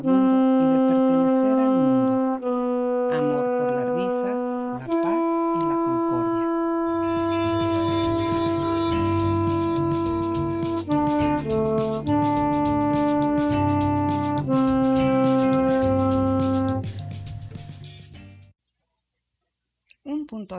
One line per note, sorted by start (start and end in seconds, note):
0.00 2.39 C4
2.39 4.79 B3
4.82 10.82 E4
10.84 11.42 D4
11.42 12.02 A3
12.03 14.43 D4
14.43 16.83 C4